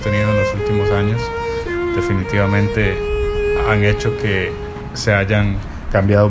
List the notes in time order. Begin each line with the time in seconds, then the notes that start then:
0.00 C5
0.57 G#4
1.13 A#4
1.65 F4
2.22 A#4
2.78 G#4